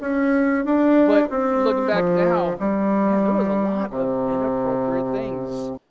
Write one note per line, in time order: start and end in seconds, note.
0.00 0.65 C#4
0.65 1.29 D4
1.29 1.92 C4
1.92 2.56 F3
2.59 3.88 G3
3.90 5.77 C3